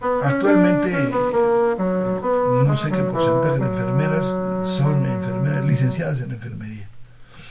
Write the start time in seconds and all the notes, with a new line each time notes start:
0.01 B3
0.24 C#4
0.44 D4
0.92 C#4
1.11 B3
1.32 A#3
1.77 F#3
2.21 B3
2.66 G#3
2.89 F#3
3.12 E3
3.59 F#3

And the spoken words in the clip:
actualmente, eh, no sé qué porcentaje de enfermeras son enfermeras licenciadas en enfermería,